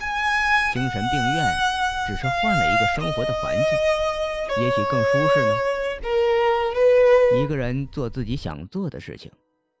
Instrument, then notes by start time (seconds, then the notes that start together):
violin
0.00 G#5
0.76 F#5
2.23 F5
3.00 D#5
4.49 C#5
6.03 A#4
6.74 B4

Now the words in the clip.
精神病院只是换了一个生活的环境，也许更舒适呢。一个人做自己想做的事情。